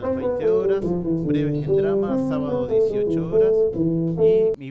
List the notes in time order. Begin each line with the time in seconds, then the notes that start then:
0.02 C4
0.21 B3
0.41 A3
0.61 G3
0.83 F3
1.03 E3
1.24 D3
1.67 G3
2.08 C4
2.47 B3
2.68 A3
2.89 G#3
3.06 E3
3.31 A3
3.75 E3
4.17 A3